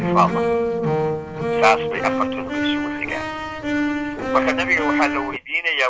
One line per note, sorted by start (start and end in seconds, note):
0.00 0.28 F3
0.30 0.84 A#3
0.84 1.40 D#3
1.40 1.96 A#3
1.98 2.49 C4
2.49 3.05 D4
3.08 3.62 D#4
3.62 4.19 D4
4.21 4.76 C4
4.76 5.32 D4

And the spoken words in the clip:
ifaada. Saas bay afartooduba isugu xigaan. Marka nebiga waxaa la weydiinayaa